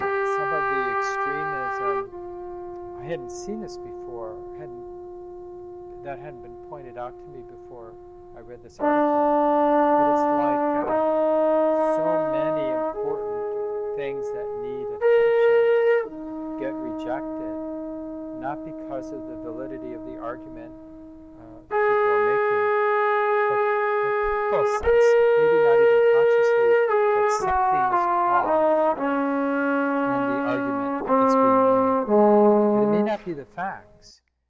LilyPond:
\new Staff \with { instrumentName = "trombone" } { \time 4/4 \tempo 4 = 58 g'2 f'2~ | f'1~ | f'8 d'2 dis'4.~ | dis'8 gis'2 ais'4 dis'8~ |
dis'1~ | dis'4 gis'2. | ais'2 gis'8 fis'8 f'8 dis'8 | cis'2 c'4 gis4 | }